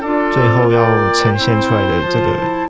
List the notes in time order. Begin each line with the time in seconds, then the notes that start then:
0.00 D4 F4 A4 D5
0.36 C4
0.69 A#3 D5 G5
1.34 C4 E4 C5
2.01 F3 F4 A5
2.37 E4